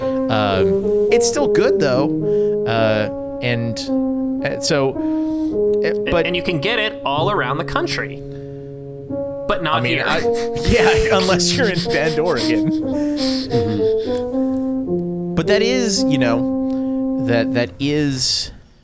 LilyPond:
\new Staff \with { instrumentName = "tuba" } { \time 4/4 \tempo 4 = 109 c'4 g8 gis8 ais8 gis8 g8 dis8 | gis4 cis'2 c'4 | cis'4 dis'4 gis4 cis'4~ | cis'4 cis2.~ |
cis8 cis'2 ais4 a8~ | a8 f4 ais4 dis'8. c'16 d'8 | c'8 ais8 a8 b8 c'4 f4 | g4 c'2. | }